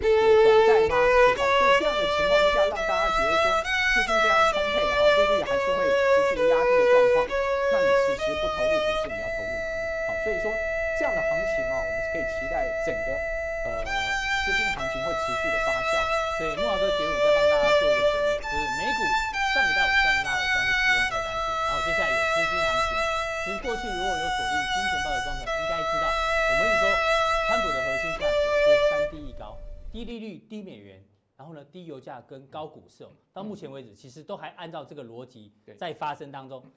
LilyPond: \new Staff \with { instrumentName = "violin" } { \time 4/4 \tempo 4 = 66 a'4 b'8 cis''8 d''4 e''4 | fis''8 e''8 d''4 cis''4 b'4 | cis''4 dis''4 e''2~ | e''2.~ e''16 g''8.~ |
g''16 e''2 d''4.~ d''16~ | d''16 a''4 g''4 fis''4 e''8.~ | e''2 fis''2 | e''2. d''4 | }